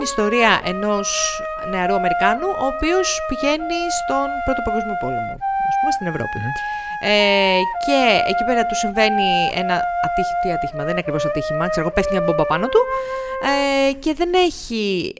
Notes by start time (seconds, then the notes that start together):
0.00 C#5
0.61 D#5
1.81 F5
2.37 D#5
3.58 F5
5.40 G5
5.97 G#5
7.16 A#5
7.73 F5
8.92 G5
9.54 F5
10.71 D#5
11.04 D5
11.32 D#5
11.92 D5
12.51 C5